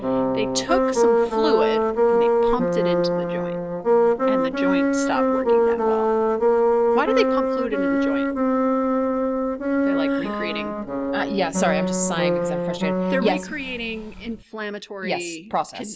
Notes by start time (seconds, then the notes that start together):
0.00 C3
0.67 C4
0.94 A#3
1.30 A3
1.95 A#3
2.57 F3
3.83 A#3
4.18 C4
4.52 C#4
5.13 C4
5.44 A#3
5.76 A3
6.39 A#3
7.04 C4
7.71 C#4
8.34 C4
9.58 C#4
10.22 G#3
10.85 C#3
11.53 F#3
12.15 F3
12.79 F#3